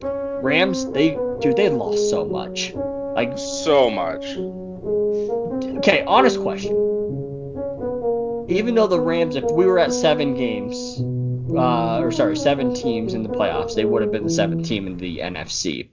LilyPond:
\new Staff \with { instrumentName = "tuba" } { \time 4/4 \tempo 4 = 131 cis'4 c'4 cis'8 b8 ais4 | gis4 fis4 cis'2~ | cis'4. fis4 gis4 ais8 | c'8 cis'4 g4 gis4 cis8~ |
cis8 cis'8 b8 ais4 fis4 b8~ | b8 ais4 b2~ b8 | b,4 e4 e'8 dis'8 cis'8 b8 | ais8 fis8 b8 ais8 gis4 e4 | }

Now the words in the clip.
Rams, they dude, they lost so much. Like so much. Okay, honest question even though the Rams, if we were at seven games, uh, or sorry, seven teams in the playoffs, they would have been the seventh team in the NFC.